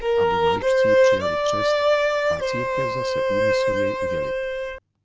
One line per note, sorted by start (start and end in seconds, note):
0.00 0.60 A#4
0.62 1.19 C5
1.19 2.39 D5
2.39 4.78 C5